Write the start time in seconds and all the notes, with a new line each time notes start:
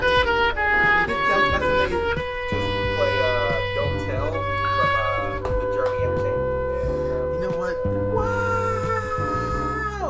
0.01 B4
0.25 A#4
0.56 G#4
1.07 C#5
1.60 B4
1.90 A#4
2.15 B4
4.32 C#5
5.40 B4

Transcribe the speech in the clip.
I hate you. I hate This, you. that's, so that's amazing. Just play uh, "Don't Tell" from uh, the Journey Entertainment. And, um, You know what? Wow!